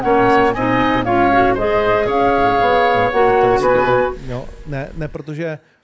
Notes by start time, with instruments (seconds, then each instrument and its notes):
0.00 bassoon A#3, clarinet C#4, oboe C#5, flute F#5
0.52 bassoon C4, clarinet D#4, oboe D#5, flute G#5
1.04 bassoon C#4, clarinet F4, oboe C#5, flute F5
1.32 clarinet F#4
1.54 bassoon G#3, clarinet G#4, oboe C5, flute D#5
2.06 bassoon C#4, oboe C#5, flute F5
2.60 bassoon B3
3.10 bassoon A#3, clarinet F#4, flute F#5
3.59 bassoon B3, oboe B4, flute G#5